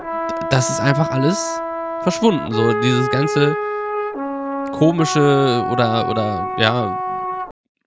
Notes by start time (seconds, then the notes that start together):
0.00 E4
2.50 G#4
4.14 C#4
4.97 F#4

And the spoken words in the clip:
Das ist einfach alles verschwunden. So dieses ganze komische oder, oder ja,